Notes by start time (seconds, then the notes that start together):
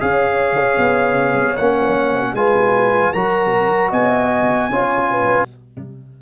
0.00 C#4 G#4 C#5 F5
0.78 B3
1.56 A#3 C#4 F#5
2.32 G#3 F4 B4 G#5
3.12 F#3 F#4 A#4 A#5
3.90 B3 D#5 G#5
4.69 C#4 F4 C#5
5.10 B4